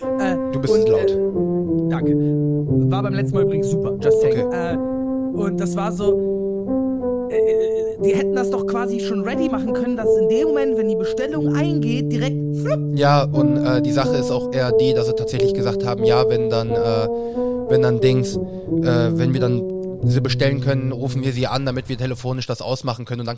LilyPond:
\new Staff \with { instrumentName = "tuba" } { \time 4/4 \tempo 4 = 90 c'4 a8 g8 f8 e8 d4 | c4 g4 a8 b8 c'4 | f4 g4 c'8 b8 a4 | g2 c'8 b8 a4~ |
a4 d2. | d'4 b4 a4 g4 | a4 ais4 b8 a8 g8 fis8 | e4 fis4 b,2 | }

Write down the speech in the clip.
Äh, Du bist und, laut. Äh, danke. War beim letzten Mal übrigens super, just saying. Okay. Äh, und das war so, die hätten das doch quasi schon ready machen können, dass in dem Moment, wenn die Bestellung eingeht, direkt flupp, Ja, und äh, die Sache ist auch eher die, dass sie tatsächlich gesagt haben, ja, wenn dann, äh, wenn dann Dings, äh, wenn wir dann sie bestellen können, rufen wir sie an, damit wir telefonisch das ausmachen können und dann